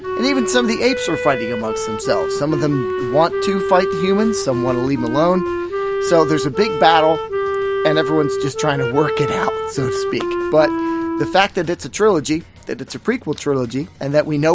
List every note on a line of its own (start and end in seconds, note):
0.00 0.81 F#4
0.84 1.64 B4
1.64 2.02 A4
2.02 2.42 G4
2.48 2.68 F4
2.68 3.28 F#4
3.28 4.48 G4
4.48 4.88 F4
4.92 5.29 D#4
5.29 5.69 F4
5.69 6.50 G4
6.52 7.29 A4
7.29 8.51 G4
8.53 8.73 A4
8.74 8.92 A#4
8.92 9.73 A4
9.74 10.14 G4
10.16 10.54 F4
10.54 11.35 E4